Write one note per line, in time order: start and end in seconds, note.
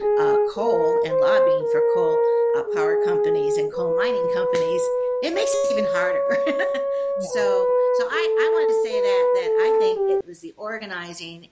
0.00 0.52 G#4
0.56 1.08 A#4
1.08 1.60 C5
1.60 2.64 A#4
2.64 3.70 G#4
3.72 5.32 B4
5.32 7.29 C#5
7.29 8.09 B4
8.11 8.89 A4
8.89 9.42 B4
9.42 9.95 A4
9.95 10.21 G4